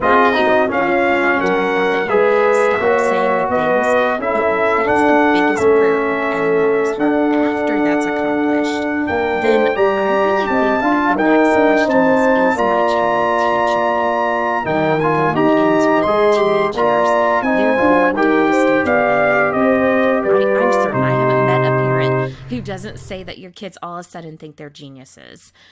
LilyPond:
<<
  \new Staff \with { instrumentName = "trumpet" } { \time 4/4 \tempo 4 = 86 dis''4 f''4 fis''4 e''4~ | e''4 dis''4 e''4 fis''4 | e''2 fis''2~ | fis''4 g''4 ais''4 a''4 |
g''4 a''4 ais''2~ | ais''4 g''8 gis''8 ais''4 c'''4 | ais''4 gis''4 g''4 f''4 | dis''4 d''4 c''2 | }
  \new Staff \with { instrumentName = "horn" } { \time 4/4 gis'8 fis'8 f'4 ais'4 b'4 | cis''4 b'4 a'2~ | a'1~ | a'4 ais'8 c''8 d''4 dis''8 f''8 |
ais'4 c''4 d''2~ | d''4 ais'4 dis''2 | d''4 c''4 ais'8 c''8 d''4 | c''4 b'4 g'2 | }
  \new Staff \with { instrumentName = "trombone" } { \time 4/4 f'8 dis'8 cis'2 gis'4 | fis'2 e'4 d'4 | cis'2 d'2~ | d'2 g'4. f'8 |
dis'2 f'2~ | f'4 dis'8 f'8 g'4 gis'8 g'8 | f'4 dis'8 f'8 g'2~ | g'4. f'8 dis'2 | }
  \new Staff \with { instrumentName = "tuba" } { \time 4/4 c'4 cis'4 fis4 gis4 | ais4 b4 cis'4 d'4 | a2 d'2~ | d'4 ais8 a8 g4 c'8 d'8 |
dis'8 d'8 c'4 ais2~ | ais4 dis4 dis'4 gis4 | ais4 c'8 d'8 dis'4 b4 | c'4 g4 c2 | }
>>